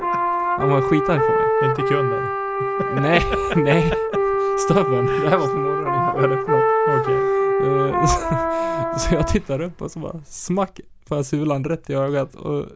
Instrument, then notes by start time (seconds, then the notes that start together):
trombone
0.00 F4
0.59 G4
1.16 A4
1.77 G4
3.53 A4
4.11 G4
5.84 F4
6.16 G4
6.47 A4
7.04 G4
7.91 F4
8.20 E4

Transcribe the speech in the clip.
Han var skitarg på mig Inte kunden. Nej, nej. Stöveln. Det här var på morgonen innan vi hade öppnat. Okej. Eh, Så, så jag tittar upp och så bara smack får jag sulan rätt i ögat och